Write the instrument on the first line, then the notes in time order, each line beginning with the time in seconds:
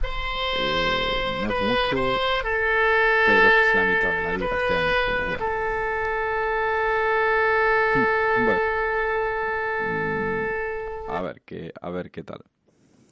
oboe
0.03 C5
1.48 B4
1.95 C5
2.43 A4
4.40 B4
5.39 A4